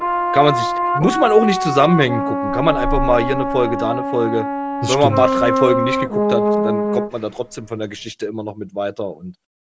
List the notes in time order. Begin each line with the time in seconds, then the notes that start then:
0.00 F4
1.04 F#4
2.05 C#4
5.08 C4
6.09 G#3